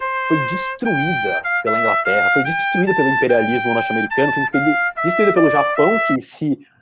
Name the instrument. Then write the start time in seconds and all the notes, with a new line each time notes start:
trumpet
0.00 C5
0.84 G5
1.43 F5
1.65 E5
2.04 F5
2.45 G5
2.86 A5
3.28 G5
4.10 A5
4.53 F5
4.95 E5
5.35 D5
5.76 E5